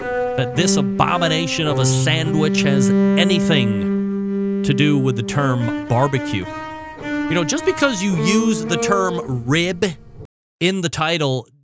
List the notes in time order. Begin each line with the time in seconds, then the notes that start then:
0.00 B3
0.55 G3
1.10 C4
1.69 C3
2.24 G3
5.33 C4
5.59 D4
5.87 D#4
6.15 D4
6.41 D#4
7.02 D4
7.55 D#4
8.16 A3
8.67 A#3